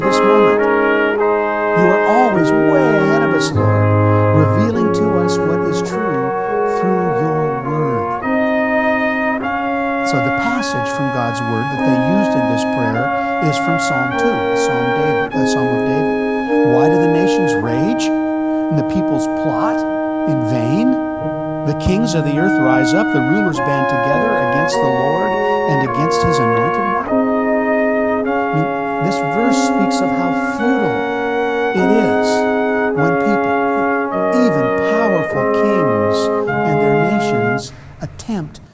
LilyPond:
<<
  \new Staff \with { instrumentName = "trumpet" } { \time 4/4 \tempo 4 = 51 gis'8 ais'8 c''4 ais'4 gis'4 | cis''2. dis''4 | f''4 gis''2 f''4 | g''4 gis''2 g''4~ |
g''2. fis''4 | gis''4 ais''4 cis''4 dis''4 | f''2 fis''2 | f''4 dis''2 f''4 | }
  \new Staff \with { instrumentName = "horn" } { \time 4/4 dis'4 gis'4 g'4 dis'4 | gis'4 ais'2 gis'4~ | gis'1 | ais'4 gis'4 ais'2~ |
ais'1 | cis''2 ais'4 gis'4~ | gis'2 ais'4 gis'4~ | gis'4 ais'4 gis'2 | }
  \new Staff \with { instrumentName = "trombone" } { \time 4/4 c'8 cis'8 dis'4. cis'8 c'4 | cis'4 fis'4. f'8 dis'4 | cis'2 dis'4 cis'4~ | cis'4 dis'4 ais4 dis'4~ |
dis'1 | f'4 fis'4 f'4 dis'4 | cis'2. dis'4 | cis'2 c'4 gis4 | }
  \new Staff \with { instrumentName = "tuba" } { \time 4/4 gis2 dis4 gis,4 | f4 fis8 gis8 ais4 c'4 | cis'2 c'4 cis'4 | ais4 c'4 d'4 dis'4~ |
dis'2 dis4 dis'4 | cis'8 b8 ais8 gis8 ais4 c'4 | cis'4 c'4 ais4 c'4 | cis'4 fis4 gis4 cis4 | }
>>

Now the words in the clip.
this moment. You are always way ahead of us, Lord, revealing to us what is true through your word. So the passage from God's word that they used in this prayer is from Psalm 2, a Psalm David, a Psalm of David. Why do the nations rage and the peoples plot in vain? The kings of the earth rise up, the rulers band together against the Lord and against his anointed one. I mean, this verse speaks of how futile it is when people, even powerful kings and their nations, attempt